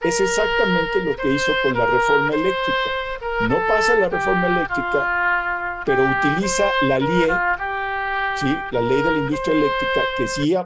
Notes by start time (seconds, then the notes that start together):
0.01 A#4
1.18 C5
1.74 A#4
2.31 C5
3.21 A#4
3.48 A4
4.11 G4
4.69 F4
5.86 G4
6.41 C5
7.00 A#4
7.27 F4
7.58 G4
8.72 A#4
9.32 C5